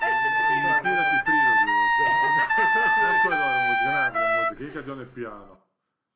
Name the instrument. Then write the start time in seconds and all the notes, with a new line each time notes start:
trumpet
0.00 A5
0.83 G5
1.25 A5
1.66 A#5
2.48 A5
3.30 G5
4.13 E5